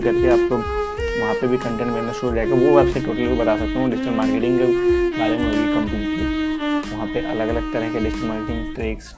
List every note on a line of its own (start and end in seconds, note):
0.02 0.50 F4
0.50 0.97 G#4
0.97 1.42 A#4
1.42 2.40 G#4
2.43 2.92 F4
2.94 3.90 D#4
3.90 4.39 C4
4.40 5.12 F4
5.12 5.36 D#4
5.36 5.85 D4
5.86 6.58 D#4
6.58 6.83 D4
6.84 8.76 D#4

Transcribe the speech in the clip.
करके आपको वहाँ पे भी कंटेंट मिलना शुरू हो जाएगा। वो वेबसाइट टोटली वो बता सकता हूँ डिजिटल मार्केटिंग के बारे में होगी कम्प्लीटली वहाँ पे अलग अलग तरह के digital marketing tricks